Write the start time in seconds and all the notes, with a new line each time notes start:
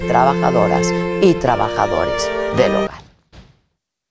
0.00 F3 F4 A4 C5
1.42 A#3 A#4 D5
2.17 A3 G4
2.54 G3 D#5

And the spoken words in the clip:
Trabajadoras y Trabajadores del Hogar